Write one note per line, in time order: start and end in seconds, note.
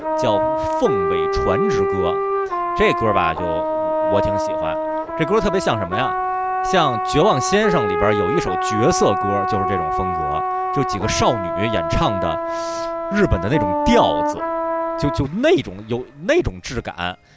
0.00 0.84 D#4
0.84 2.50 G4
2.50 3.34 F4
3.38 5.06 D#4
5.06 5.90 E4
5.90 7.59 F#4
7.62 8.46 G#4
8.46 10.99 F#4
11.01 13.51 E4
13.51 14.35 D4
14.37 15.22 E4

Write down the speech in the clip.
叫《凤尾船之歌》。这歌吧，就我我挺喜欢。这歌特别像什么呀？像《绝望先生》里边有一首角色歌，就是这种风格，就几个少女演唱的日本的那种调子，就就那种有那种质感。